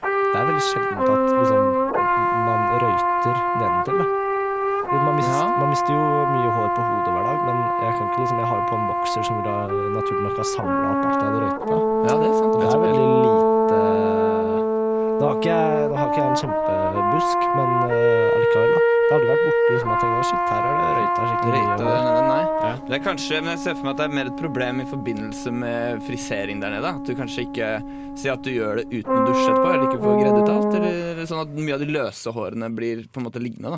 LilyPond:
\new Staff \with { instrumentName = "trombone" } { \time 4/4 \tempo 4 = 62 g'4 c'4 f'2 | g'4 f'2.~ | f'2 g'4 cis'4 | a1~ |
a8 d'8 dis'8 f'4 ais'4.~ | ais'8 f'2 dis'4 cis'8~ | cis'1~ | cis'2 c'4 gis4 | }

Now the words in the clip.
Det er veldig sjeldent at liksom man røyter nedentil, da. Man mister, Ja. man mister jo mye hår på hodet hver dag, men jeg, kan ikke liksom, jeg har jo på en bokser som ville naturlig nok ha samla opp alt jeg hadde røyta. Ja, det er sant. Og det er veldig lite Nå har ikke jeg, har ikke jeg en kjempebusk, men uh, allikevel, da. Det har aldri vært borte liksom, jeg tenkte shit, her er det røyta skikkelig Røyta mye. nede, nei. Ja. Det er kanskje, men jeg ser for meg at det er mer et problem i forbindelse med frisering der nede. At du kanskje ikke Si at du gjør det uten å dusje etterpå, eller ikke får gredd ut alt. Eller sånn at mye av de løse hårene blir på en måte liggende.